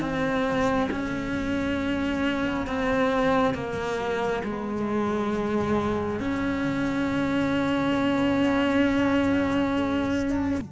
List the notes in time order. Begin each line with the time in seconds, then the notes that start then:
0.00 C4
0.91 C#4
2.66 C4
3.54 A#3
4.44 G#3
6.20 C#4